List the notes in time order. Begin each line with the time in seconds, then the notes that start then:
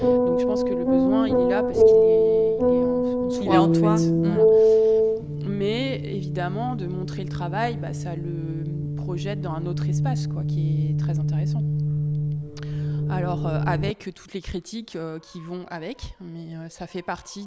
0.00 B3
0.85 C4
1.29 B3
1.75 A3
2.58 B3
3.47 E3
4.33 A3
5.20 D3